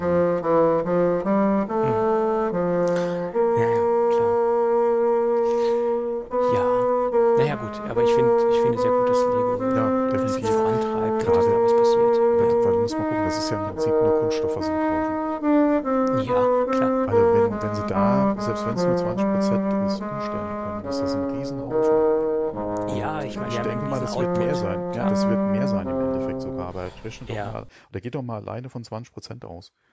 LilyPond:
\new Staff \with { instrumentName = "bassoon" } { \time 4/4 \tempo 4 = 72 f8 e8 f8 g8 a4 f4 | ais2.~ ais8 b8~ | b8 ais8 gis8 ais4 b4 c'8~ | c'8 a4 ais2 dis'8~ |
dis'8 dis4 dis'4 d'8 c'8 b8 | c'8 ais8 gis8 g8 gis8 f8 g4 | gis4 cis4 dis4 gis,4 | gis4 f4 g4 c4 | }